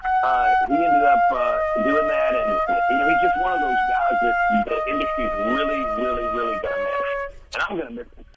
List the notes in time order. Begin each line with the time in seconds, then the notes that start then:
0.00 F#5
0.68 F5
1.33 D#5
2.66 F5
3.32 F#5
3.99 F5
4.66 D#5
6.64 C#5